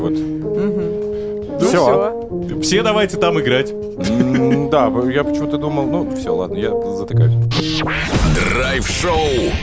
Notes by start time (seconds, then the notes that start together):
0.00 D#3
0.42 G#3
1.48 C#4
1.88 A#3
2.30 F3
2.51 D#3
2.72 F3
2.93 F#3
3.11 G#3
3.97 C#4
4.37 A#3
4.78 C4
5.23 D4
5.65 D#4
5.85 D4
6.05 C4
6.24 A#3
6.49 G#3
6.68 A#3
7.11 A#2
7.52 D#3